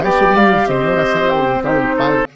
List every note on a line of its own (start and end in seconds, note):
0.00 0.34 B3
0.00 1.60 G4
0.00 0.67 D5
0.00 0.36 G5
0.34 0.65 G3
0.34 0.68 F5
0.65 2.25 C4
0.65 1.63 C5
0.65 1.29 D#5
1.29 1.61 G5
1.63 2.25 D#4
1.63 1.95 G4
1.63 2.25 C5
1.97 2.25 A4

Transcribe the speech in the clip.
A eso vino el Señor, a hacer la voluntad del Padre.